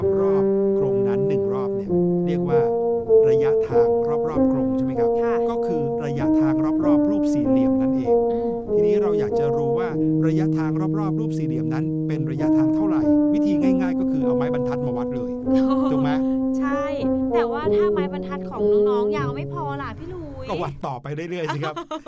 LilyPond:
\new Staff \with { instrumentName = "tuba" } { \time 4/4 \tempo 4 = 97 g2. f4 | ais4 a4 ais4 c'4 | ais2 dis'4 d'4 | c'4 ais4 gis4 ais4 |
dis1 | dis'4 d'4 c'4 b4~ | b4 c'2 cis'8 c'8 | ais8 gis8 fis4 gis4 cis4 | }